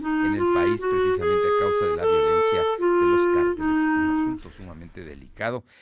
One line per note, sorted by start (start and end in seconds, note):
0.00 0.36 D#4
0.36 0.76 F4
0.78 1.18 F#4
1.18 1.98 G#4
1.99 2.78 A4
2.78 3.55 F4
3.55 4.35 D#4